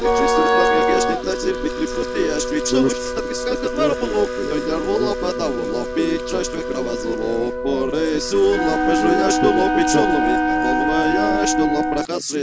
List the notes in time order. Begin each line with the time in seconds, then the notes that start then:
0.00 A#3 F#4 C#5 F#5
1.15 B3 B4 D#5
8.49 D#4 F#5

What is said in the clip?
их чистер ног, як яшнин тацель, быть ли фусти, я швид шумыш, от вискака двор было, ой, нервола, подавола, пить, чаш, твой кровозуло, поресюн, лапы жуяш, что лопить, что ловить, полвая, что лоп, прохасший,